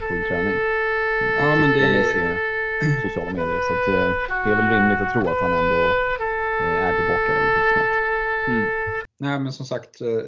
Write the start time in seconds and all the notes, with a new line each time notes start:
0.00 A4
3.36 B4
4.28 F#4
5.26 B4
6.19 A4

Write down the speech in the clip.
full träning? Ja, men det... Se sociala medier. Så att, det är väl rimligt att tro att han ändå är tillbaka relativt snart. Mm. Nej men som sagt,